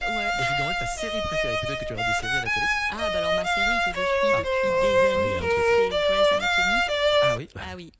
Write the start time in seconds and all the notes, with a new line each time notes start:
0.00 F5
0.97 D#5
1.97 F5
2.22 F#5
2.45 G#5
2.98 D#5
3.44 F5
3.95 C#5
4.43 C5
5.40 A#4
5.91 D5
6.40 F5
6.88 D5